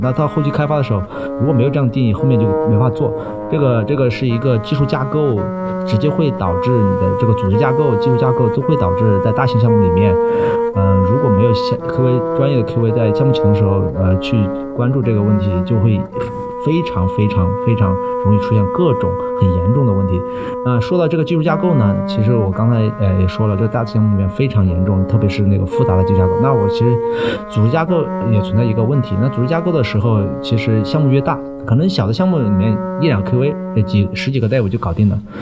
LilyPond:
\new Staff \with { instrumentName = "bassoon" } { \time 4/4 \tempo 4 = 56 gis4 cis4 dis4 gis,4 | gis4 fis4 b4 ais4 | b4 ais4 b4 e4 | dis4 cis4 fis4 b4~ |
b1 | g4 gis2 cis4 | ais4. gis8 fis4 gis4 | cis2 fis2 | }